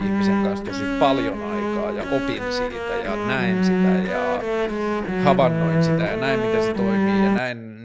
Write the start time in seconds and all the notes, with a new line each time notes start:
0.00 G3
0.69 C#4
1.32 G#3
2.03 C#4
2.37 B3
2.71 A#3
3.06 G#3
3.38 F#3
4.06 B3
4.40 A3
4.69 G#3
5.07 F#3
5.38 E3
6.09 A3
6.75 G3